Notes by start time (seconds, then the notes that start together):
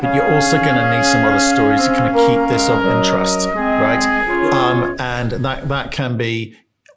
0.00 C#3 C#4 G#4 F5
0.71 C#4
1.76 C4
2.12 A#3 A#4
2.49 G#3
2.82 F#3 D#5
3.52 G#3 C4 G#4
4.25 C#3 F4 C#5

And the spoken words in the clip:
But you're also going to need some other stories to kind of keep this of interest, right? Yeah. Um, and that, that can be